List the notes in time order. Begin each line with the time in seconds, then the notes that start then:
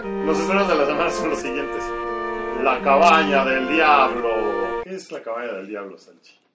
0.00 G3 G4 A#4 D#5
0.70 A3 F4 C5
1.41 A#3 A#4 D5
2.07 A3
2.78 G3 G4 D#5
3.45 A3 F4 C5 F5
4.14 A#3 A#4 D5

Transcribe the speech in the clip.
Los estrenos de la semana son los siguientes. La cabaña del diablo. ¿Qué es la cabaña del diablo, Sanchi?